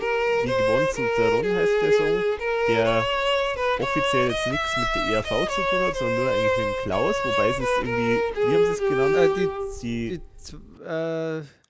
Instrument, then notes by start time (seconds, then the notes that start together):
violin
0.00 A#4
0.46 C5
0.95 A#4
1.42 G#4
2.39 A#4
2.84 C#5
3.56 B4
3.81 C#5
4.29 D#5
4.52 E5
5.24 D#5
5.48 C#5
5.93 C5
6.92 C#5
7.60 B4
7.85 A#4
8.34 G#4
8.79 G4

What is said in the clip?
wie gewonnen zu Daron heißt der Song, der offiziell jetzt nichts mit der ERV zu tun hat, sondern nur eigentlich mit dem Klaus, wobei es ist irgendwie, wie haben sie es genannt? Äh, die, die die, äh,